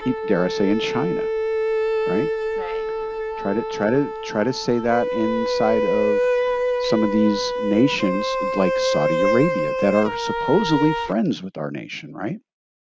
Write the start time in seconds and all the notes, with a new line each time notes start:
0.00 A4
4.88 B4
7.98 C5
10.04 A#4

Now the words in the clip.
dare I say, in China, right? Right. Try to try to try to say that inside of some of these nations like Saudi Arabia that are supposedly friends with our nation, right?